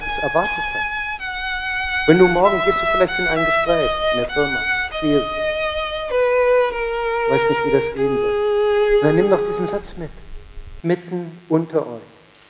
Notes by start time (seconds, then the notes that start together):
0.00 G#5
1.19 F#5
2.44 E5
3.07 F#5
3.35 E5
3.65 D#5
4.29 F#5
4.91 D#5
6.10 B4
6.71 A#4
7.96 G#4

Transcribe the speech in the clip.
es erwartet hast. Wenn du morgen gehst du vielleicht in ein Gespräch in der Firma, schwierig. Du weißt nicht, wie das gehen soll. Und dann nimm doch diesen Satz mit. Mitten unter euch.